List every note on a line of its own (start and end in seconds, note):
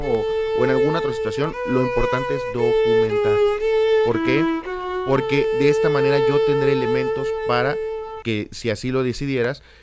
0.02 1.52 A4
1.52 2.54 B4
2.58 3.09 A4
3.09 3.60 G#4
3.60 4.11 A4
4.12 4.63 E4
4.65 5.14 F#4
5.14 8.22 A4